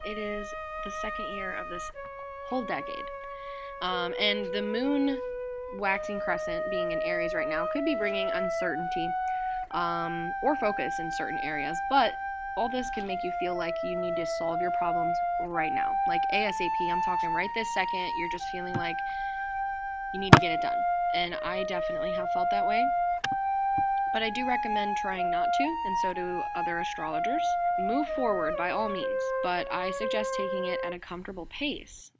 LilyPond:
\new Staff \with { instrumentName = "flute" } { \time 4/4 \tempo 4 = 62 dis''2 cis''2 | b'2 dis''2 | e''4 fis''4 g''2~ | g''4. f''8 e''4 f''4 |
g''4 a''4 ais''4 g''4~ | g''4 f''4 dis''4 f''4 | g''4 gis''4 f''8 ais''8 gis''4 | f''4 dis''8 cis''8 c''8 cis''8 c''4 | }